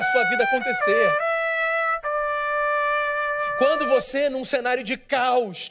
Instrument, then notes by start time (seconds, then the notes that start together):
trumpet
0.00 F#5
0.39 G5
0.60 F#5
0.80 D5
1.19 E5
2.03 D5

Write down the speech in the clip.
a sua vida acontecer. Quando você, num cenário de caos,